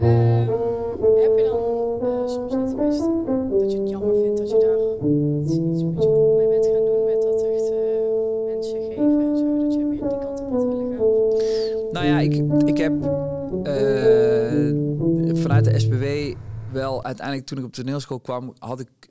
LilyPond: \new Staff \with { instrumentName = "tuba" } { \time 4/4 \tempo 4 = 120 ais,4 ais4 a4 ais4 | b4 c'8 d'8 e'8 c'8 g4 | gis4 a4 d4 e4 | a1~ |
a2 d'2 | cis'4 b4 a2 | d4 d'4 cis'4 fis8 gis8 | a4 d4 e4 a,4 | }